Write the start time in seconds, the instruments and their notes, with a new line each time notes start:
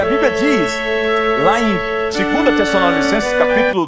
0.00 cello A3, clarinet A4 C#5, oboe E5
2.13 cello D4, clarinet D5, oboe F#5
2.66 cello C#4
3.21 cello B3, clarinet B4
3.48 oboe G5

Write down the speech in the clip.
a Bíblia diz, lá em 2 Tessalonicenses capítulo